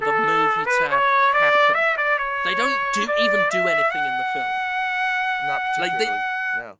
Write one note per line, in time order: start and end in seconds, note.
0.00 0.65 A4
0.65 0.87 B4
0.90 1.33 C#5
1.33 1.74 D5
1.74 1.96 E5
1.97 2.18 D5
2.18 3.06 C#5
3.07 3.50 D5
3.50 3.91 E5
3.91 6.64 F#5